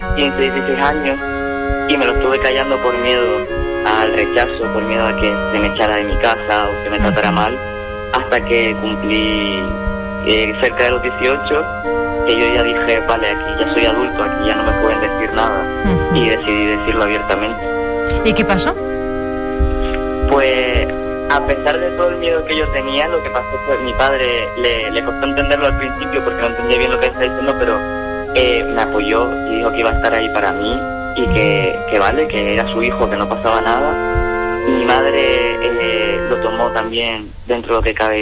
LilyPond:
<<
  \new Staff \with { instrumentName = "clarinet" } { \time 4/4 \tempo 4 = 52 fis''4 f''4 dis''4 cis''4 | dis''4 c''2~ c''16 dis''8.~ | dis''4~ dis''16 f''2 g''8.~ | g''2~ g''16 f''4.~ f''16~ |
f''16 dis''2.~ dis''8.~ | dis''4. f''4 fis''4 gis''8~ | gis''8 f''2.~ f''8 | dis''4 f''4 cis''4 c''4 | }
  \new Staff \with { instrumentName = "trumpet" } { \time 4/4 cis''2 c''4 gis'4 | ais'4 gis'2~ gis'16 ais'8.~ | ais'4~ ais'16 c''4 ais'4.~ ais'16~ | ais'16 d''4 g'4 c''4 ais'8 gis'16~ |
gis'16 g'2.~ g'16 c''8~ | c''4. cis''2 dis''8~ | dis''8 cis''2.~ cis''8~ | cis''4 c''4. ais'4 a'8 | }
  \new Staff \with { instrumentName = "viola" } { \time 4/4 ais'4 gis'4. fis'8 f'4 | dis'1~ | dis'2~ dis'16 d'4 dis'8.~ | dis'16 d'4 dis'2 d'8.~ |
d'16 dis'2.~ dis'16 gis'8~ | gis'2~ gis'8 ais'4 gis'8~ | gis'2. ais'4~ | ais'4 f'2. | }
  \new Staff \with { instrumentName = "bassoon" } { \time 4/4 fis4 cis'4 gis4 cis4 | g4 gis2~ gis16 g8.~ | g4~ g16 gis4 ais4 dis'8 d'16~ | d'16 c'8 b8 c'8 ais8 gis4 ais8.~ |
ais16 c'2.~ c'16 gis8~ | gis4. cis'4 c'8 ais8 c'8~ | c'8 cis'2 c'8 ais8 gis8 | g4 a4 ais4 f4 | }
>>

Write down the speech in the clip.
15, 16 años y me lo estuve callando por miedo al rechazo, por miedo a que se me echara de mi casa o se me tratara mal, hasta que cumplí eh, cerca de los 18, que yo ya dije, vale, aquí ya soy adulto, aquí ya no me pueden decir nada, y decidí decirlo abiertamente. ¿Y qué pasó? Pues a pesar de todo el miedo que yo tenía, lo que pasó fue mi padre le, le costó entenderlo al principio porque no entendía bien lo que estaba diciendo, pero eh, me apoyó y dijo que iba a estar ahí para mí y que, que vale, que era su hijo, que no pasaba nada. Mi madre eh, lo tomó también dentro de lo que cabe